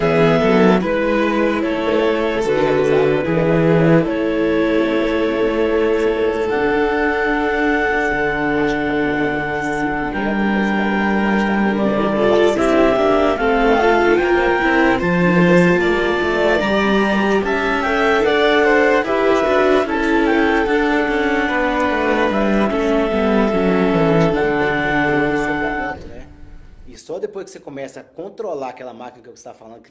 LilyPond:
<<
  \new Staff \with { instrumentName = "clarinet" } { \time 4/4 \tempo 4 = 74 e''4 b'4 cis''4 b'4~ | b'4 cis''2. | fis''1~ | fis''8 g''2 d''4 e''8~ |
e''8 f''4 g''4 a''4.~ | a''8 ais''4 a''8 g''8 fis''4 e''8~ | e''8 a''8 g''8 fis''2 e''8~ | e''2 fis''2 | }
  \new Staff \with { instrumentName = "violin" } { \time 4/4 gis'8 a'8 b'4 a'2 | gis'4 a'2.~ | a'1~ | a'8 ais'2~ ais'8 a'8 g'8~ |
g'8 a'4 ais'4 c''4 d''8~ | d''4. e''4 d''8 c''8 b'8~ | b'8 a'2 b'4. | a'1 | }
  \new Staff \with { instrumentName = "viola" } { \time 4/4 b4 e'2 fis'4 | e'1 | d'1~ | d'2~ d'8 g'8 f'8 e'8 |
d'8 c'8 f'4 e'8 f'4.~ | f'8 g'4. a'4. g'8 | fis'8 e'4 d'2~ d'8 | cis'8 b8 cis'4 d'2 | }
  \new Staff \with { instrumentName = "cello" } { \time 4/4 e8 fis8 gis4 a4 d4 | e4 a2. | d'2 d2~ | d8 g2. c'8 |
ais8 a4 ais8 c'8 f4 ais8 | a8 g4 cis'4 d'4 e'8 | d'8 cis'4 d'8 cis'8 b8 a8 g8 | a8 g8 fis8 e8 d2 | }
>>